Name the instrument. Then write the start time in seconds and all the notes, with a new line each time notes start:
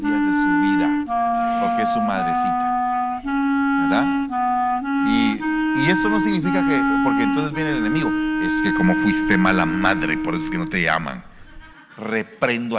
clarinet
0.00 D4
1.06 A#3
2.13 B3
3.23 C#4
4.29 B3
4.81 C#4
5.39 D#4
6.40 C#4
7.50 D#4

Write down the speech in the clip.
días de su vida, porque es su madrecita. ¿Verdad? Y y esto no significa que, porque entonces viene el enemigo, es que como fuiste mala madre, por eso es que no te llaman. Reprendo